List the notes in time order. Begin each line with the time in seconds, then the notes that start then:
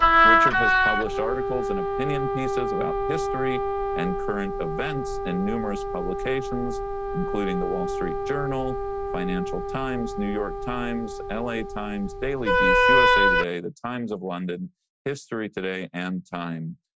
0.00 E4
0.52 F#4
1.03 G4
12.45 B4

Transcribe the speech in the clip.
Richard has published articles and opinion pieces about history and current events in numerous publications, including the Wall Street Journal, Financial Times, New York Times, LA Times, Daily Beast, USA Today, The Times of London, History Today, and Time.